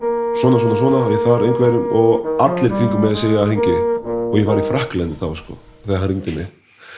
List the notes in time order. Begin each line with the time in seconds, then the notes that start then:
0.00 A#3
2.22 D#3
2.44 F3
2.68 G3
3.12 G#3
3.54 A#3
4.03 A#2
4.44 D#3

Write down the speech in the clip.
svona, svona, svona og ég þar einhverjum og allir kringum mig að segja að ringi og ég var í Fraklandi þá sko þegar hann ringdi mig.